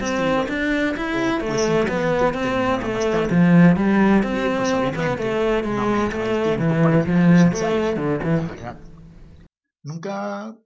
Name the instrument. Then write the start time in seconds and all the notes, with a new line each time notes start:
cello
0.00 C4
0.48 D4
0.96 E4
1.40 A3
1.88 B3
2.33 C4
2.82 A3
3.30 F3
3.76 G3
4.23 C4
4.95 B3
5.18 A3
5.64 G#3
6.11 A3
6.58 E3
7.06 F3
7.52 A3
7.96 D3
8.23 E3